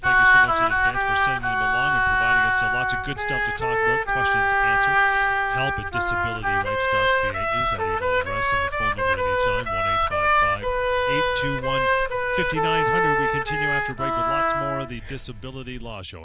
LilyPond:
\new Staff \with { instrumentName = "oboe" } { \time 4/4 \tempo 4 = 129 fis'4 e'8 fis'8 g'4 fis'4~ | fis'2~ fis'8. gis'4 a'16~ | a'8. g'2.~ g'16~ | g'8. f'4 g'8 c''4. e''16~ |
e''8. a'8 b'8 cis''4 d''8 c''8 b'16~ | b'8. e''4 d''4 b'4~ b'16~ | b'4 c''4 b'4 a'4~ | a'4 gis'4 e'2 | }